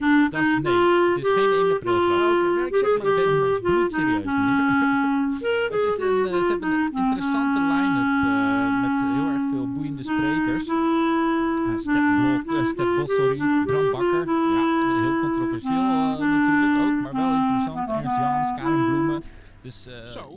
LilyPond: \new Staff \with { instrumentName = "clarinet" } { \time 4/4 \tempo 4 = 100 d'8 dis'8 f'4 g'4 f'4~ | f'8 g'16 gis'16 g'4 f'8 dis'8 cis'4~ | cis'4 ais'8 gis'8 fis'8 f'8 dis'8 c'8 | cis'1~ |
cis'8. dis'4 e'2 d'16~ | d'8. e'8 f'8 g'8 d'8 g'8 f'8 e'16~ | e'2 c'4 d'4~ | d'8 c'4 b16 a16 b4 e'4 | }